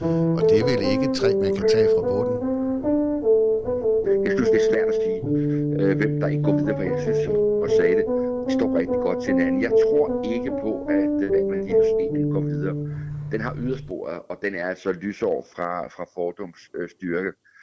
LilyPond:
\new Staff \with { instrumentName = "tuba" } { \time 4/4 \tempo 4 = 149 e4 a8 b8 c'4 g4 | a4 b4 c'4 d'4 | a4 b8 a8 g4 a4~ | a4 d2. |
d'8 cis'8 b8 a8 gis4 a4 | b4 c'4 b4 c'4 | a4 b4 cis'4 d'4 | g4 a4 d2 | }